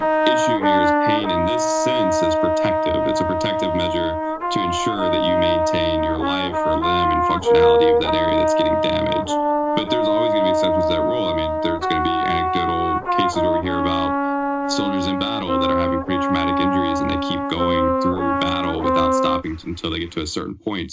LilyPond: \new Staff \with { instrumentName = "trombone" } { \time 4/4 \tempo 4 = 99 dis'4 d'4 dis'2~ | dis'2.~ dis'16 f'8.~ | f'16 dis'2 cis'8 dis'8 f'8.~ | f'16 ais4 dis'2 d'8.~ |
d'16 dis'2.~ dis'16 fis'8~ | fis'4. f'8 dis'8 cis'4.~ | cis'4. c'4 cis'4.~ | cis'4 c'4 cis'4 c'4 | }